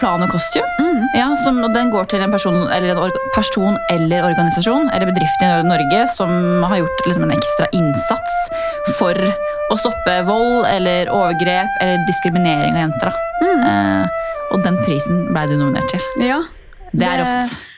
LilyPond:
\new Staff \with { instrumentName = "flute" } { \time 4/4 \tempo 4 = 117 e''4 f''4 g''8 f''8 e''4 | d''2 c''4 e''4 | g''4 e''4 g''4 f''4 | e''8 d''8 c''4 d''4 e''4 |
f''8 e''8 d''2 e''4 | f''4 e''8 f''8 g''2 | f''4 e''4 f''4 e''4 | d''2 c''2 | }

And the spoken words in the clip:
Plan og costume. Mm. Ja, som, og den går til en person eller, en person eller organisasjon eller bedrift i Norge som har gjort liksom, en ekstra innsats for å stoppe vold eller overgrep eller diskriminering av jenter. Mm. Eh, og den prisen ble du nominert til. Ja. Det er rått.